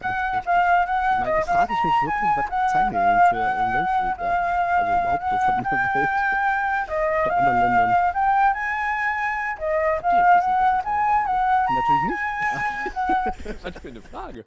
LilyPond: \new Staff \with { instrumentName = "flute" } { \time 4/4 \tempo 4 = 144 fis''4 f''4 fis''4 dis''8 f''8 | ais''4 gis''4 fis''4 f''4 | fis''2 f''2~ | f''8 fis''4 g''2~ g''8~ |
g''8 dis''4 f''2 g''8~ | g''8 gis''2~ gis''8 dis''4 | f''4 fis''4 gis''4 fis''4 | ais''4 gis''2 fis''4 | }